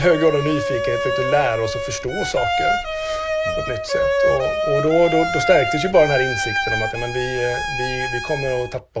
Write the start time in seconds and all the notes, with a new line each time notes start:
0.00 C#5
2.07 F#5
2.36 F5
2.84 D#5
3.88 C#5
4.40 D#5
4.89 F5
5.93 G5
6.93 G#5